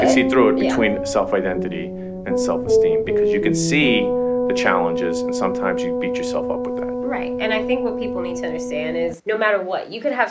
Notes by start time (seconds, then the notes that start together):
0.00 C4
0.77 C#4
1.53 F#3
2.28 B3
2.66 A3
3.07 G#3
3.41 E3
3.81 B3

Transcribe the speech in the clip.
can see through it Yeah. between self-identity and self-esteem because you can see the challenges and sometimes you beat yourself up with that Right. And I think what people need to understand is no matter what, you could have